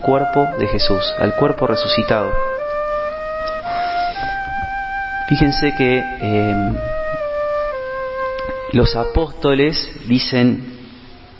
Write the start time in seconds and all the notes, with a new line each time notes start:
0.00 F5
0.51 C5
0.79 D5
1.03 D#5
1.56 D5
2.07 C5
2.58 D5
3.09 D#5
3.62 F5
4.14 G5
6.19 F5
6.71 D#5
7.21 D5
7.71 C5
8.77 A#4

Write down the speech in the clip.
cuerpo de Jesús, al cuerpo resucitado. Fíjense que eh, los apóstoles dicen,